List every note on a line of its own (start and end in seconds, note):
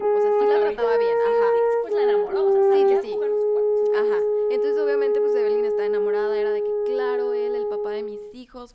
0.00 0.74 G#4
0.78 1.87 A#4
1.87 2.25 G#4
2.29 3.03 G4
3.03 8.35 G#4